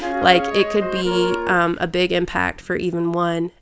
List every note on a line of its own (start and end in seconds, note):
0.00 0.51 C#4
0.00 0.11 F4
0.00 0.27 G#4
0.00 0.51 F5
0.11 0.24 F#4
0.27 0.78 G#4
0.27 0.79 C#5
0.51 1.03 G#3
0.51 1.03 D#5
0.78 1.03 F#4
0.78 1.04 C5
1.03 1.55 A#3
1.03 1.55 F4
1.03 1.57 A#4
1.03 1.59 C#5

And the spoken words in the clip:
Like, it could be um, a big impact for even one.